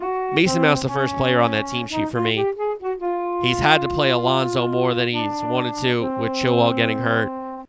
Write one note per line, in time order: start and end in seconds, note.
0.00 0.41 F#4
0.43 0.84 C4
0.84 1.90 C#4
1.90 2.11 D#4
2.12 2.33 F4
2.33 2.55 G4
2.55 2.77 G#4
2.79 2.97 F#4
2.97 5.09 F4
5.09 5.95 D4
5.97 7.65 C4